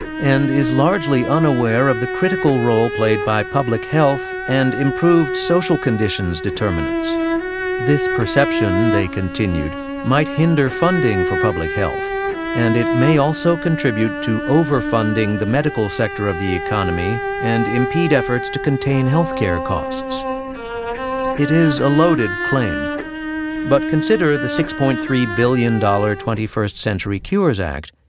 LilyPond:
\new Staff \with { instrumentName = "cello" } { \time 4/4 \tempo 4 = 73 dis'4 e'4 fis'4 gis'4 | fis'1 | e'4 fis'4 e'4 cis'4~ | cis'4 fis'4 g'4 e'4 |
d'2. g'4~ | g'2. c'4~ | c'4 ais8 c'8 d'8 dis'8 f'8 d'8 | dis'4. d'8 dis'8 f'8 g'4 | }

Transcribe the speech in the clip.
and is largely unaware of the critical role played by public health and improved social conditions determinants. This perception, they continued, might hinder funding for public health, and it may also contribute to overfunding the medical sector of the economy and impede efforts to contain healthcare costs. It is a loaded claim, but consider the $6.3 billion 21st Century Cures Act,